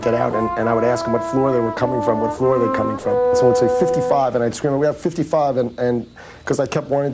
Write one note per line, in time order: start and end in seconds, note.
0.00 0.30 E4
0.32 0.59 F4
0.59 1.78 E4
1.78 2.38 D4
2.40 3.00 C4
3.01 4.21 B3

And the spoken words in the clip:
to get out, and, and I would ask them what floor they were coming from, what floor they coming from. Someone would say 55, and I'd scream, we have 55, and because I kept wanting